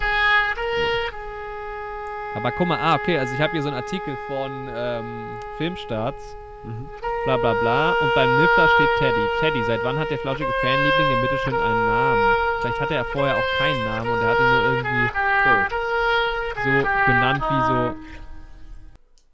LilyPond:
\new Staff \with { instrumentName = "oboe" } { \time 4/4 \tempo 4 = 107 gis'4 ais'4 gis'2~ | gis'1~ | gis'1~ | gis'8 ais'2.~ ais'8~ |
ais'2~ ais'8 c''4.~ | c''8 ais'2. c''8~ | c''4 ais'4. gis'8 g'4 | ais'4. gis'8 g'4 dis'4 | }